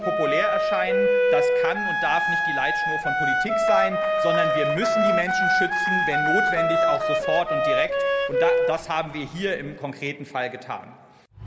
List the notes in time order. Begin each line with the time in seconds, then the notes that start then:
0.00 D#5
0.86 B4
1.73 G#5
3.03 F#5
3.47 E5
3.89 D#5
4.79 E5
5.25 F#5
5.69 G#5
6.11 F#5
6.55 E5
6.98 D#5
7.20 C#5
7.44 D#5
7.88 C#5
8.31 B4